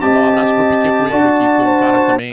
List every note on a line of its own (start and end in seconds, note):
0.00 1.09 C4
0.00 1.10 G4
0.00 1.11 D#5
0.00 2.18 A5
1.10 2.19 D4
1.10 2.19 F#4
1.10 1.65 D5
1.65 2.19 C5